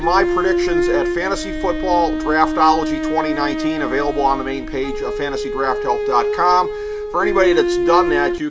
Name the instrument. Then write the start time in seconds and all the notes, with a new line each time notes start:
viola
0.00 F4
1.19 D#4
4.82 G#4
7.19 F4